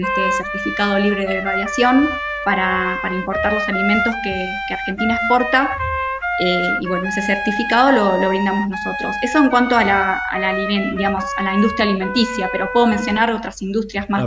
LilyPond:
\new Staff \with { instrumentName = "trumpet" } { \time 4/4 \tempo 4 = 145 c''4 d''2 e''8 f''8 | d''2 c''2 | dis''4 f''4 g''2 | f''4 dis''8 cis''8 c''4 f''4~ |
f''8 cis''8 gis''2 ais''4~ | ais''4 gis''2 fis''4~ | fis''4 dis''4 e''8 dis''8 cis''4~ | cis''4 b'2. | }